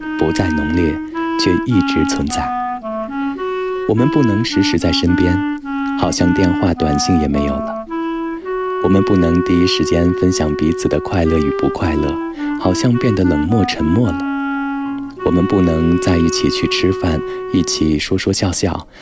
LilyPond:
\new Staff \with { instrumentName = "clarinet" } { \time 4/4 \tempo 4 = 107 dis'2 e'4 cis'4 | b4 a8 cis'8 fis'4 e'4 | d'8 cis'8 d'4 cis'4 d'4 | b4 a4 e'4 fis'4~ |
fis'1 | g'4 e'4 d'8 e'8 fis'8 d'8 | b8 e'8 cis'2 fis'4~ | fis'1 | }